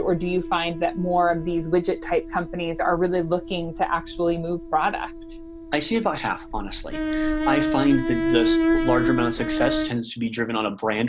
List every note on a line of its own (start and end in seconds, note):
0.00 6.89 E4
6.92 7.89 D#4
7.89 9.37 E4
9.39 9.89 D#4